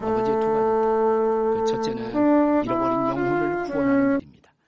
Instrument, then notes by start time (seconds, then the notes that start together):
bassoon
0.00 A3
2.12 D4
2.66 E4
3.15 F4
3.67 C#4